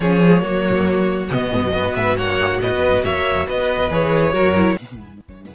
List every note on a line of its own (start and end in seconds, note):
0.00 0.42 F3
0.00 0.23 C#4
0.00 0.42 G#4
0.00 1.31 C#5
0.24 0.41 G#3
0.41 1.29 F#3
0.41 1.28 A#3
0.41 1.72 F#4
1.31 1.72 B2
1.31 1.71 B3
1.31 1.95 D#5
1.71 2.16 B3
1.71 3.88 F#4
1.71 2.16 B4
1.95 2.17 E5
2.16 2.60 A#3
2.16 2.60 C#5
2.16 2.61 F#5
2.61 3.03 B3
2.61 3.04 B4
2.61 3.04 D#5
3.03 3.47 A#3
3.03 3.47 C#5
3.03 3.47 E5
3.47 3.90 B3
3.47 4.32 B4
3.47 3.92 D#5
3.90 4.33 E3
3.90 4.32 G#4
3.90 4.77 C#5
4.32 4.76 F#3
4.32 4.54 F#4
4.32 4.75 A#4
4.56 4.77 E4